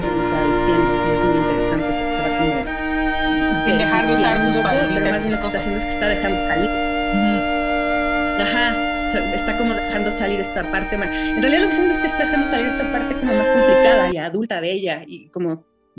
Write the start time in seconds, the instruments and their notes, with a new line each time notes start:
0.00 cello A#2, viola D4, violin F4 A#4
1.77 cello A#3, violin A#4 F5
2.64 viola D#4, cello D#4, violin G5
3.55 cello D#3
5.30 cello A#3, viola D4, violin F5
10.60 cello D#4, viola D#4, violin G5
12.33 cello C#4
13.24 cello C4, violin C5 A5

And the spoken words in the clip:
cómo se va vistiendo. Y eso es muy interesante porque se va como... Sin dejar de usar sus poco, Pero más bien lo que está haciendo es que está dejando salir. Ajá, está como dejando salir esta parte más. En realidad lo que siento es que está dejando salir esta parte como más complicada y adulta de ella y como